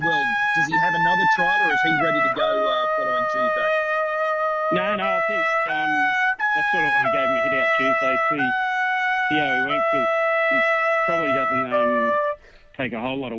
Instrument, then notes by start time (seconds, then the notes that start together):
trumpet
0.00 G#5
0.71 A5
1.38 G#5
1.70 F#5
2.00 E5
2.38 D#5
5.01 E5
5.68 F#5
6.38 G#5
7.04 E5
8.37 F#5
9.68 E5
11.71 D5